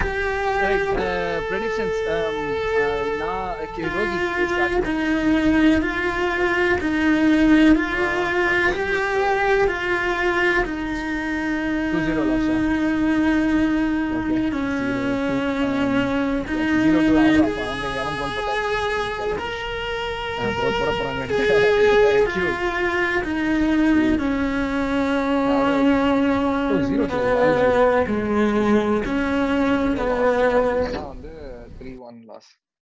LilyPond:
\new Staff \with { instrumentName = "cello" } { \time 4/4 \tempo 4 = 62 g'4 a'2. | f'4 dis'4 f'4 dis'4 | f'4 g'4 f'4 dis'4~ | dis'2. cis'4~ |
cis'4 dis'4 gis'2 | ais'2 gis'4 f'4 | dis'4 cis'2. | b4 gis4 cis'4 b4 | }